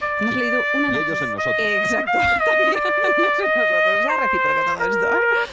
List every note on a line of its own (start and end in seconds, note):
0.01 1.37 D5
1.37 2.05 D#5
2.06 2.39 F5
2.39 2.73 D#5
2.74 3.41 D5
3.41 4.08 D#5
4.08 4.76 C5
4.79 5.45 A#4